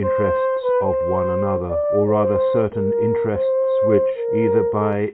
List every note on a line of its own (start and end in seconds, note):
0.01 0.62 C5
0.62 0.82 B4
0.82 1.65 C5
1.67 2.07 D5
2.07 2.69 C5
2.72 3.33 A#4
3.33 4.15 C5
4.15 4.77 A#4
4.78 4.93 A4